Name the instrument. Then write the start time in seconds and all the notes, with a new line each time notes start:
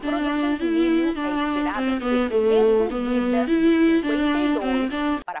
viola
0.03 D4
0.60 E4
1.15 D4
1.74 C4
2.01 B3
2.30 A3
2.90 B3
3.47 E4
4.02 D4
4.60 C4
4.90 D4